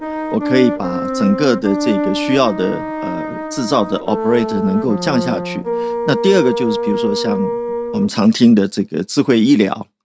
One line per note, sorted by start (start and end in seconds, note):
0.00 0.38 D#4
0.38 0.79 D4
0.80 1.61 C4
1.62 2.41 D4
2.41 4.03 D#4
4.05 4.86 A3
4.86 5.63 F3
5.63 8.06 A#3